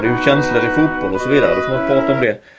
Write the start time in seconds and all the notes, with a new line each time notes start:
0.00 B2 D#4 F#4 B4
1.11 B3 F#4 B4 D#5
1.70 C#4 E4 E5
1.97 A#4